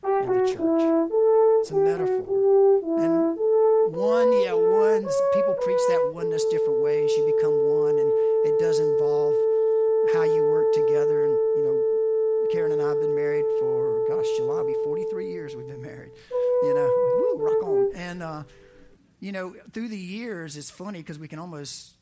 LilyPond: \new Staff \with { instrumentName = "horn" } { \time 4/4 \tempo 4 = 107 g'8 fis'8 e'4 a'4 g'8 fis'8 | g'4 e'4 a'4 b'4 | a'4 cis''4 b'4 a'4~ | a'1~ |
a'1~ | a'1~ | a'1~ | a'4 b'2 a'8 g'8 | }